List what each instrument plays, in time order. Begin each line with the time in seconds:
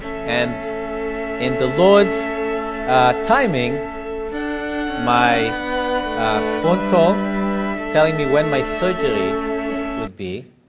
0.00 cello A3, viola C#4, violin A4 E5
4.31 cello D4, viola D4, violin F#5
4.88 cello C#4
5.44 cello B3, violin B4
6.04 cello A3
6.62 cello G3, violin E5
7.77 cello A3, violin A4
8.96 viola C#4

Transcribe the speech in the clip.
And in the Lord's uh, timing, my uh, phone call telling me when my surgery would be,